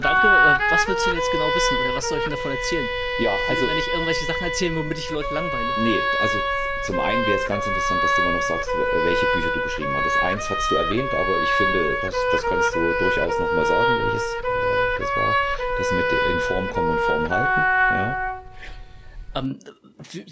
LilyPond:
\new Staff \with { instrumentName = "oboe" } { \time 4/4 \tempo 4 = 104 fis'4 gis'8 ais'8 b'4. ais'8 | b'1~ | b'4 cis''2. | c''4 cis''2 b'4~ |
b'4 cis''4 dis''4 cis''4~ | cis''4 b'8 ais'8 b'4 ais'4~ | ais'4 b'4 cis''4 b'4~ | b'4 ais'4 fis'2 | }